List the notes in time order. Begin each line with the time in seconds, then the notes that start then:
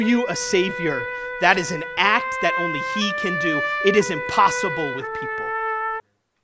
0.00 B4
2.00 C5
3.00 D5
3.99 B4
5.01 A4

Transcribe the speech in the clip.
you a savior, that is an act that only he can do. It is impossible with people.